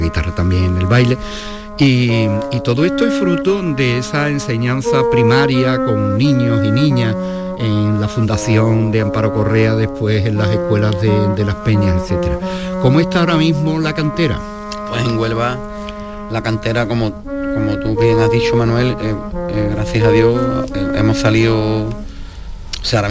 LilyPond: \new Staff \with { instrumentName = "bassoon" } { \time 4/4 \tempo 4 = 87 gis2. cis4 | cis'4 gis2 ais4 | c'4 cis'4 fis4 gis4 | gis,4 cis2 f4 |
fis8 gis8 fis8 f8 fis2 | gis1~ | gis4 cis'4 ais4 gis4 | f4 ais8 c'8 cis'4 gis4 | }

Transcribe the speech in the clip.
guitarra también, en el baile. Y, y todo esto es fruto de esa enseñanza primaria con niños y niñas en la fundación de Amparo Correa, después en las escuelas de, de las peñas, etcétera. ¿Cómo está ahora mismo la cantera? Pues en Huelva la cantera, como, como tú bien has dicho, Manuel, eh, eh, gracias a Dios eh, hemos salido, o sea, ahora